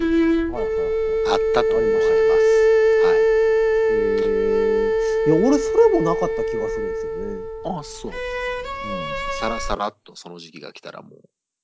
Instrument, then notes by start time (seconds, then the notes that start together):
viola
0.00 E4
0.55 A4
8.11 B4
8.64 C#5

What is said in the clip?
はいはいはあったとありました思われます。はい。い。ええいや、俺それもなかった気がするんですよね。あそう。うん。さらさらっとその時期が来たらもう、